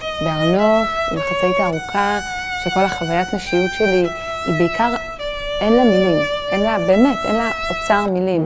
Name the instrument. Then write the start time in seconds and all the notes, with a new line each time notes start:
violin
0.00 D#5
0.59 E5
1.16 C#5
1.72 F#5
3.45 G5
4.04 E5
5.18 D5
6.92 E5